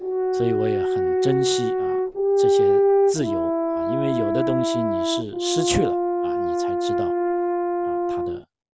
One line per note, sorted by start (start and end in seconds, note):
0.00 2.11 F#4
2.14 3.15 G4
3.15 5.25 E4
5.31 8.44 F4